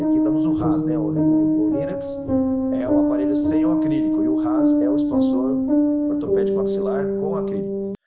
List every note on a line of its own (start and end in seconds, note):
0.00 0.57 D#4
0.60 1.16 D#3
1.16 1.71 D#4
1.71 2.27 C#4
2.27 2.84 C4
2.87 3.44 D4
3.44 4.55 D#4
4.55 5.11 D4
5.11 5.67 C4
5.67 6.24 D4
6.26 7.95 G3